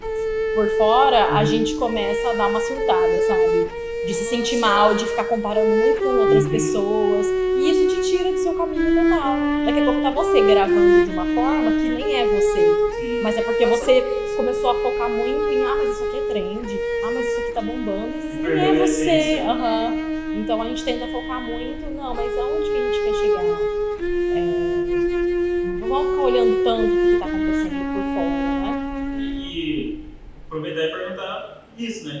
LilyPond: \new Staff \with { instrumentName = "viola" } { \time 4/4 \tempo 4 = 65 a'2 ais'4 a'4 | ais'2 a'8 g'8 fis'4~ | fis'4. e'8 d'4 g'8 f'8 | dis'4 gis'4 ais'4 gis'4~ |
gis'2 ais'4 dis'4~ | dis'1 | gis'2 f'2 | fis'4 f'8 dis'8 cis'2 | }